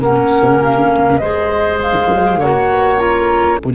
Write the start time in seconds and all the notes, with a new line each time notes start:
0.00 A#3 C#4 A#4 F#5
0.64 F5
1.18 G#3 G#4 C5 D#5
1.81 F5
2.39 A#3 F#4 C#5 F#5
2.98 F4 A#5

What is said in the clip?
junção de 8 bits e por aí vai. Por